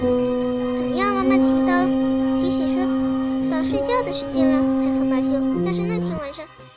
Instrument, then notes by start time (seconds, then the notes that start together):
tuba
0.00 B3
1.21 C4
3.70 C#4
4.32 C4
5.54 F3